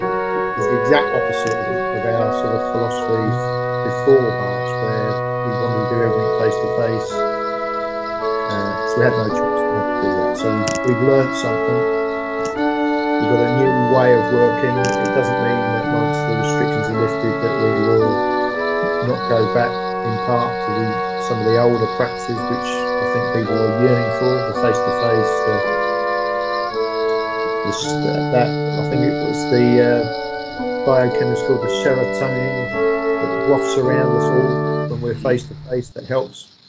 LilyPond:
<<
  \new Staff \with { instrumentName = "trumpet" } { \time 4/4 \tempo 4 = 55 cis''2 dis''2~ | dis''2~ dis''8 e''4 cis''8~ | cis''8 d''4 e''2 fis''8~ | fis''8 a''4 g''4 fis''4 e''8~ |
e''8 d''4 cis''2~ cis''8~ | cis''8 d''4 e''4 d''4.~ | d''8 cis''4 fis''2~ fis''8~ | fis''4 e''2 d''4 | }
  \new Staff \with { instrumentName = "horn" } { \time 4/4 ais'8 b'8 cis''4. b'16 ais'16 b'4~ | b'2.~ b'8 a'8~ | a'8 gis'8 fis'8 e'4 a'4.~ | a'4. b'4 a'4. |
g'8 fis'8 gis'8 ais'2~ ais'8~ | ais'8 b'4 cis''4 b'4.~ | b'8 a'2.~ a'8 | b'2 a'8 g'8 fis'4 | }
  \new Staff \with { instrumentName = "trombone" } { \time 4/4 fis'1~ | fis'2~ fis'8 e'4.~ | e'8 d'4 cis'2 d'8~ | d'2.~ d'8 cis'8~ |
cis'8 d'8 e'8 fis'2~ fis'8~ | fis'4. g'4 fis'4 f'8~ | f'8 e'4 d'2~ d'8~ | d'2 cis'4 a4 | }
  \new Staff \with { instrumentName = "tuba" } { \time 4/4 fis8 gis8 ais8 fis8 b4 b,4~ | b,4. a4 gis4 a8~ | a8 b4 cis'4 a4 d'8~ | d'8 fis4 g4 d4 a8~ |
a8 b4 fis2~ fis8~ | fis8 b4 ais4 b8 a8 gis8~ | gis8 a4 d4 d'4 cis'8 | b8 a8 g4 a4 d4 | }
>>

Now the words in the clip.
is the exact opposite of, of our sort of philosophy before March, where we wanted to do everything face to face. So we had no choice. We had to do that. So we've we've learned something. We've got a new way of working. It doesn't mean that once the restrictions are lifted that we will not go back in part to the some of the older practices which I think people were yearning for, the face to face, the that I think it was the uh, biochemist called the serotonin that wafts around us all when we're face to face that helps